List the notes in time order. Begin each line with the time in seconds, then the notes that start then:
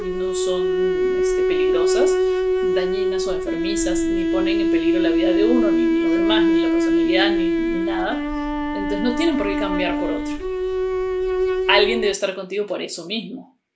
0.00 F#4
3.46 E4
8.08 D4
10.40 F#4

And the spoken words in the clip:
y no son este, peligrosas, dañinas o enfermizas, ni ponen en peligro la vida de uno, ni los demás, ni la personalidad, ni, nada. Entonces no tienen por qué cambiar por otro. Alguien debe estar contigo por eso mismo.